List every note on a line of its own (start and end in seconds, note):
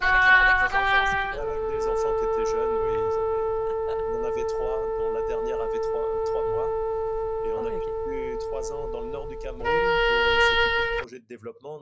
0.00 0.69 F#4
0.70 1.36 G4
1.36 9.64 A4
9.64 11.02 A#4